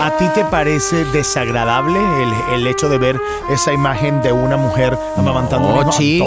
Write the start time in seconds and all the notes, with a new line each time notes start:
0.03 D#4
0.53 G4
1.59 F4
2.61 G4
3.15 G#4
3.42 F4
3.93 D#4
5.54 D4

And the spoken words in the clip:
¿A ti te parece desagradable el, el hecho de ver esa imagen de una mujer amamantando No, un hijo? Chico.